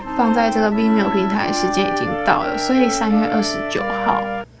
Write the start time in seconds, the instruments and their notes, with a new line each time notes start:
0.00 bassoon C4, clarinet D#4, oboe C5, flute A5
0.34 flute G5
0.69 bassoon C#4, clarinet E4, oboe E5, flute A5
1.36 bassoon D4, clarinet F4, oboe D5, flute G5
1.74 clarinet G4
2.05 clarinet A4, flute F5
2.39 clarinet A#4, oboe E5, flute G5
2.75 bassoon C#4, clarinet A4
3.09 bassoon D4, oboe D5, flute F5
3.41 flute E5
3.75 bassoon G3, clarinet A#4, flute F5